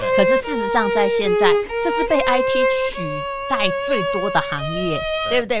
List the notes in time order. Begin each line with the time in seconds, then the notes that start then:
0.00 C5
0.42 A#4
1.23 G#4
1.68 A#4
2.08 C5
2.93 C#5
4.58 D#5